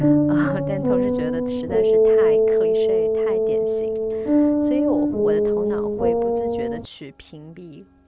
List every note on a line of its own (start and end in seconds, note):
0.00 0.42 D4
0.42 0.82 C#4
0.82 1.68 B3
1.70 4.25 A3
4.25 5.11 D4
5.12 5.98 G#3
5.98 6.84 A#3